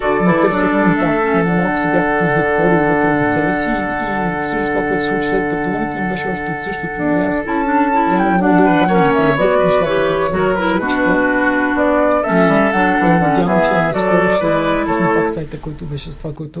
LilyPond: <<
  \new Staff \with { instrumentName = "flute" } { \time 4/4 \tempo 4 = 125 d''2 e''4 fis''4~ | fis''1~ | fis''1~ | fis''2.~ fis''8 a''8~ |
a''4 g''8 fis''4. e''8 d''8~ | d''8 cis''4. b'2~ | b'8 d''4 e''4 fis''4. | e''4 d''2 cis''4 | }
  \new Staff \with { instrumentName = "oboe" } { \time 4/4 a'1~ | a'1~ | a'1~ | a'1~ |
a'2 b'8 cis''4. | b'4. ais'4 fis'4.~ | fis'4. a'2~ a'8 | gis'4 a'4 b'4 a'4 | }
  \new Staff \with { instrumentName = "clarinet" } { \time 4/4 fis'8 e'8 d'4. cis'8 d'4~ | d'1~ | d'1~ | d'2.~ d'8 e'8 |
d'8 e'4 d'4 cis'4 fis'8~ | fis'8 g'4 fis'8 e'8 d'4.~ | d'4. cis'4 d'4 cis'8 | b4 fis'4 e'2 | }
  \new Staff \with { instrumentName = "bassoon" } { \time 4/4 d8 e8 fis8 g8 a4 d4~ | d1~ | d1~ | d2~ d8 d'4 cis'8~ |
cis'4. d'4 ais4 b8~ | b8 e4 fis4 b,4.~ | b,8 b4 a8 g8 fis8 e8 d8 | e4 fis4 gis4 a4 | }
>>